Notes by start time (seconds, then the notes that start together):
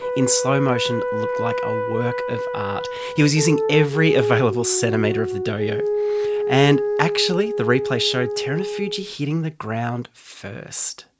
0.00 B4
3.34 A4
3.89 G#4
4.46 F#4
5.56 G#4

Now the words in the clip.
in slow motion looked like a work of art. He was using every available centimeter of the dohyo. And actually, the replay showed Terunofuji hitting the ground first.